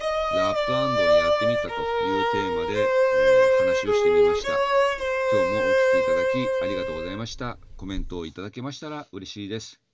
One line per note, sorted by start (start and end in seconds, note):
0.00 0.55 D#5
0.55 1.66 D5
1.68 2.74 A#4
2.74 3.85 C5
3.85 4.41 G#4
4.43 4.98 C#5
4.98 7.20 C5